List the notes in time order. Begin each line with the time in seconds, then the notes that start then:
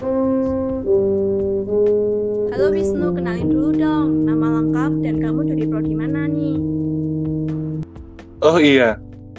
0.01 C4
0.85 G3
1.66 G#3
2.56 G3
2.97 F3
3.39 D#3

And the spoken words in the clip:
Halo Wisnu, kenalin dulu dong nama lengkap dan kamu dari prodi mana nih? Oh iya,